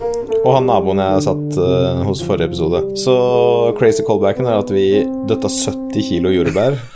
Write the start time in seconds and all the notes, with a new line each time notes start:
0.00 A#3
0.28 A3
0.55 G3
1.06 D3
1.63 C3
2.19 F3
2.72 G3
3.28 G#3
3.81 A3
4.35 B3
4.90 C4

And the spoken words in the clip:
Og han naboen jeg satt uh, hos forrige episode. Så crazy callbacken er at vi døtta 70 kilo jordbær